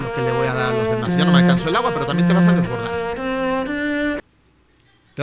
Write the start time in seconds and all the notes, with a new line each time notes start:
0.00 A#3
0.52 A3
1.06 F3
1.58 A#3
2.11 F3
2.65 A#3
3.17 C4
3.66 D4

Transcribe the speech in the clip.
lo que le voy a dar a los demás. Ya no me alcanzó el agua, pero también te vas a desbordar. Te